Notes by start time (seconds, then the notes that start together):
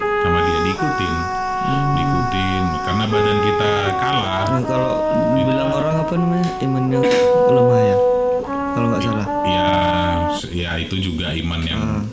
0.00 G#4
0.77 F#4
3.10 G#4
3.84 F#4
4.23 E4
4.62 D#4
6.15 F#4
6.89 B3
8.46 C#4
9.25 D4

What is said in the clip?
sama dia, diikutin, Hmm. diikutin. Karena badan kita kalah, Nah, kalau bilang orang apa namanya imannya lemah ya kalau nggak salah ya, ya itu juga iman yang Hmm.